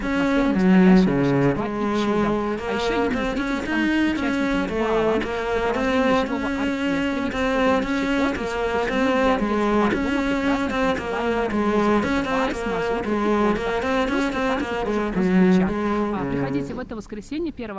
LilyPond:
\new Staff \with { instrumentName = "cello" } { \time 4/4 \tempo 4 = 115 cis'4 fis4 cis4 gis4~ | gis4 ais4 c'8 cis'8 dis'4 | cis'4 a4 ais4 c'4 | cis'2 c'4 cis'4 |
ais4 c'4 gis4 cis'4~ | cis'8 c'8 ais4 gis4 cis'8 c'8 | ais4 gis4 ais8 c'8 cis'8 c'8 | ais8 gis8 fis4 gis4 cis4 | }